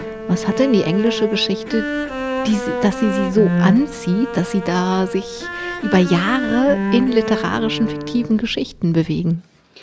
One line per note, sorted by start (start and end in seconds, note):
0.00 1.67 A3
1.69 2.08 D4
2.08 2.50 C4
2.51 2.91 B3
2.91 3.32 C4
3.35 3.76 F3
3.76 5.40 A#3
5.40 5.81 F4
5.81 6.02 D4
6.02 6.23 C#4
6.23 6.65 D4
6.66 7.07 G3
7.07 7.48 A3
7.51 8.34 D3